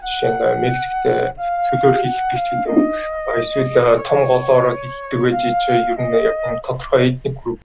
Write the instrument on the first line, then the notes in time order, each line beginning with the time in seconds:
flute
0.00 F#5
1.37 F5
2.02 F#5
2.35 F5
2.66 D#5
3.97 C#5
5.30 F5
5.96 D#5